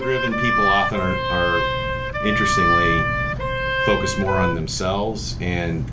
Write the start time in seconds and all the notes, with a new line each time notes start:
0.00 C5
0.30 D5
0.93 C5
2.13 D5
3.38 C5
4.26 B4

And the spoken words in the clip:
driven people often are, are interestingly focused more on themselves and